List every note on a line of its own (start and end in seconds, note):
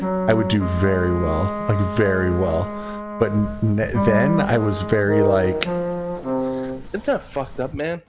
0.00 0.58 F#3
0.58 3.90 G#3
3.93 4.48 G3
4.48 5.06 G#3
5.06 5.64 D#3
5.64 6.21 F3
6.22 6.79 C3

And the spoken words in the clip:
I would do very well, like very well. But n- then I was very like, Isn't that fucked up, man?